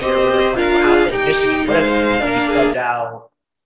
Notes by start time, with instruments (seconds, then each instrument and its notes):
0.00 cello C4, viola G4, violin C5 D#5
0.54 cello D4, viola F4, violin A#4 F5
0.84 violin G#4
1.09 cello D#4, viola D#4, violin G4 G5
1.67 cello G#3, violin C5 F5
2.20 cello A#3, viola D4, violin A#4
2.48 violin G#4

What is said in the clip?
year where they're playing Ohio State and Michigan. What if, you know, you subbed out